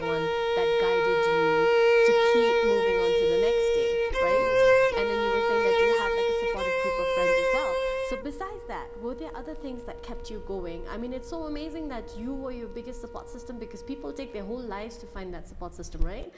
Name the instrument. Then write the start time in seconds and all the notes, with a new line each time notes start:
violin
0.00 A#4
4.13 C5
4.91 A#4
6.56 C5
8.21 A#4